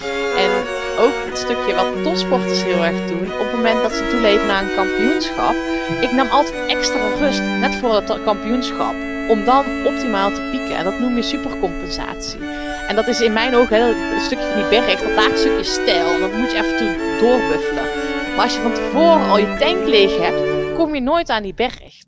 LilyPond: <<
  \new Staff \with { instrumentName = "violin" } { \time 4/4 \tempo 4 = 92 f''4 fis''4 dis''4 cis''4~ | cis''4 dis''4 e''4 fis''4 | g''2 fis''4 g''4 | e''1~ |
e''2. fis''4~ | fis''8 g''8 a''4 g''2 | fis''4 g''4 a''4 fis''4~ | fis''4 e''4. d''4. | }
  \new Staff \with { instrumentName = "violin" } { \time 4/4 cis''2 b'4 ais'4~ | ais'4 b'4 ais'4 b'4~ | b'1 | a'1~ |
a'1~ | a'2 d''4 a'4 | b'2 a'2 | b'2 a'2 | }
  \new Staff \with { instrumentName = "viola" } { \time 4/4 gis'4 fis'2.~ | fis'2 e'4 fis'4 | e'2 d'2 | cis'1~ |
cis'2. d'4~ | d'4 e'4 d'4 e'4 | fis'4 e'2 d'4~ | d'2 cis'4 fis'4 | }
  \new Staff \with { instrumentName = "cello" } { \time 4/4 cis'8 b8 ais4 b4 fis4~ | fis4 b4 cis'4 dis'4 | e'2 b4 g4 | a1~ |
a2. d'4~ | d'4 cis'4 b4 cis'4 | dis'4 e'4 cis'4 d'8 cis'8 | b8 a8 g4 a4 d4 | }
>>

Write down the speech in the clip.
En ook het stukje wat topsporters heel erg doen, op het moment dat ze toeleven naar een kampioenschap. Ik nam altijd extra rust, net voor het kampioenschap om dan optimaal te pieken. En dat noem je supercompensatie. En dat is in mijn ogen hè, een stukje van die berg, dat laatste stukje stijl. En dan moet je even toe doorbuffelen. Maar als je van tevoren al je tank leeg hebt, kom je nooit aan die berg.